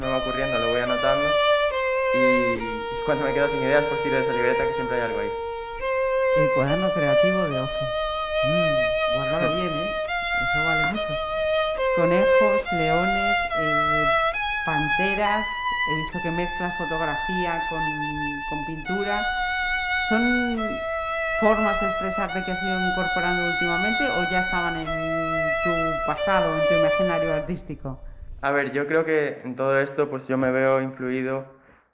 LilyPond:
\new Staff \with { instrumentName = "violin" } { \time 4/4 \tempo 4 = 70 dis''4 d''4 c''4 ais'4~ | ais'2~ ais'8. c''4 d''16~ | d''8. dis''2. f''16~ | f''8. dis''4 c''4 f''4 e''16~ |
e''8. gis''4 b''4 a''4~ a''16~ | a''2 fis''2 | e''2 fis''2~ | fis''4 e''4. d''4. | }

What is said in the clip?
me va ocurriendo lo voy anotando y, y cuando me quedo sin ideas pues tiro de esa libreta que siempre hay algo ahí. El cuaderno creativo de Ozo. Mm, guárdalo bien, ¿eh? Eso vale mucho. Conejos, leones, eh, panteras. He visto que mezclas fotografía con, con pintura. ¿Son formas de expresarte que has ido incorporando últimamente o ya estaban en tu pasado, en tu imaginario artístico? A ver, yo creo que en todo esto pues yo me veo influido